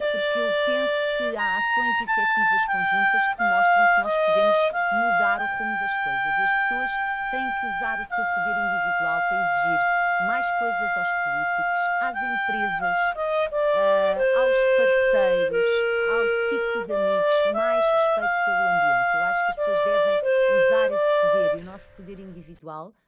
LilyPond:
\new Staff \with { instrumentName = "clarinet" } { \time 4/4 \tempo 4 = 89 d''2 ais''4 a''4 | g''4 f''4 dis''4 f''4 | g''1 | f''1~ |
f''2 g''4 f''8 dis''8 | d''4 c''2 ais'4~ | ais'4 d''4 e''4 f''4~ | f''4 d''4 c''4 d''4 | }